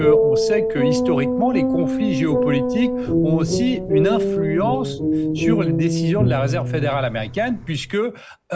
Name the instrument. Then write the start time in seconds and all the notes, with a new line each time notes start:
tuba
0.00 A3
0.76 B3
1.52 C4
2.30 B3
3.08 E3
3.50 F#3
3.88 G3
4.61 C#3
4.98 D#3
5.39 E3
6.18 B2